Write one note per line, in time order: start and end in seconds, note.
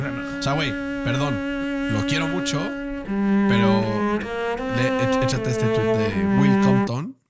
0.00 3.04 C#4
3.07 3.83 G3
3.83 4.21 G#3
4.22 4.57 A#3
4.57 5.33 C4
5.35 6.11 A3
6.12 6.87 G3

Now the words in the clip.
sirve de nada. O sea, güey, perdón, lo quiero mucho, pero le, éch- échate este tweet de Will Compton,